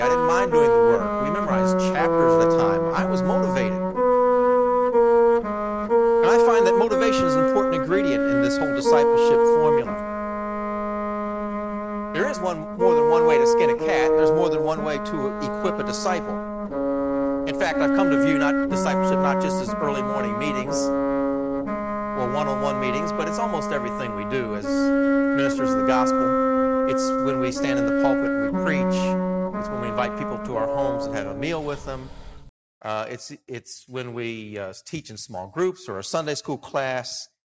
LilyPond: \new Staff \with { instrumentName = "bassoon" } { \time 4/4 \tempo 4 = 61 b8 ais8 gis8 fis8 e4 fis4 | b4 ais8 gis8 ais4 c'4 | cis'4 ais4 gis2~ | gis4 ais4 dis4 gis4~ |
gis4 cis4 cis'4 fis4 | gis4 cis4 gis2~ | gis4 cis'4 c'2 | cis'4 fis4 gis4 cis4 | }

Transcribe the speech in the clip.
I didn't mind doing the work. We memorized chapters at a time. I was motivated. And I find that motivation is an important ingredient in this whole discipleship formula. There is one, more than one way to skin a cat, and there's more than one way to equip a disciple. In fact, I've come to view not discipleship not just as early morning meetings or one-on-one meetings, but it's almost everything we do as ministers of the gospel. It's when we stand in the pulpit and we preach. It's when we invite people to our homes and have a meal with them. Uh, it's, it's when we uh, teach in small groups or a Sunday school class.